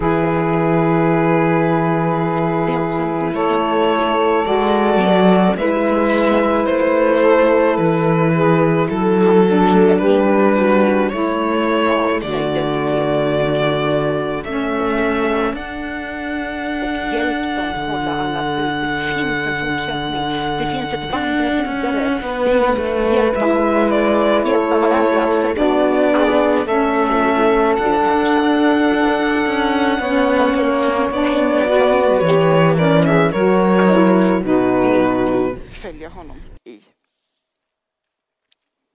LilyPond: <<
  \new Staff \with { instrumentName = "violin" } { \time 4/4 \tempo 4 = 54 b'2. cis''4 | d''4 e''4 c''4 b'4 | a'4 b'4 cis''4 d''4~ | d''4 e''4 fis''2~ |
fis''1~ | fis''4 e''8 d''8 cis''4 d''4 | e''4 fis''2. | d''4 cis''8 d''16 e''16 cis''4 b'4 | }
  \new Staff \with { instrumentName = "saxophone" } { \time 4/4 gis'2. a'4~ | a'4 b'4. a'4 gis'8 | a'4 g'8 fis'8 e'4 fis'4~ | fis'4 a'2.~ |
a'1 | b'2 a'4 fis'8 gis'8 | a'2. cis''4~ | cis''8 b'4 ais'16 gis'16 ais'4 fis'4 | }
  \new Staff \with { instrumentName = "saxophone" } { \time 4/4 e'1 | fis'4 e'2.~ | e'8 d'4. a2~ | a4 cis'4 d'2~ |
d'1~ | d'4 e'2 d'4 | cis'4 d'2 cis'4 | d'8 fis'8 g'8 cis'8 fis'8 e'8 dis'4 | }
  \new Staff \with { instrumentName = "cello" } { \time 4/4 e2. a4 | gis8 fis8 gis4 a4 e4 | fis4 g4 a4 d4~ | d4 a4 d'2 |
d2. d'8 cis'8 | b8 a8 gis4 a4 b4 | a4 d'4. cis'8 b8 ais8 | b4 e4 fis4 b,4 | }
>>